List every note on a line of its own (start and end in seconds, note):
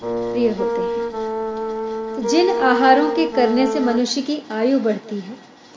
0.01 0.56 A#2
0.57 1.11 A#3
1.11 2.21 A3
2.21 3.31 A#3
3.31 4.00 A3